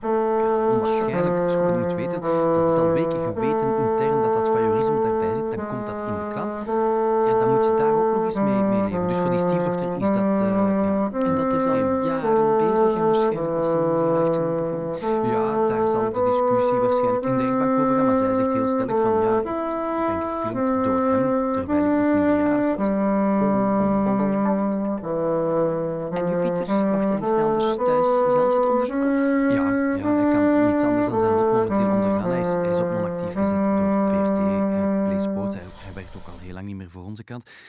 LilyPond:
\new Staff \with { instrumentName = "bassoon" } { \time 4/4 \tempo 4 = 54 a4 f4 e4 a4~ | a4 gis4 a4. g8 | f4 g4 c'4 a4 | e4. a4 b4 c'8~ |
c'4 a8 e'4 c'4 d'8~ | d'8 g2 e4 f8 | g8 a8 b4 cis'4 d'4 | a8 g8 f4 g2 | }